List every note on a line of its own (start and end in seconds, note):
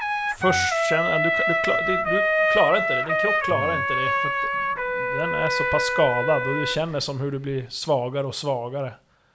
0.00 0.34 G#5
0.41 0.70 F#5
0.70 2.05 E5
2.05 2.71 D#5
2.71 3.04 E5
3.08 3.41 D#5
3.41 4.76 C#5
4.77 6.79 B4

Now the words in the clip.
först känner jag, du, du, du, du klarar inte det, din kropp klarar Mm. inte det. För att den är så pass skadad och du känner som hur du blir svagare och svagare.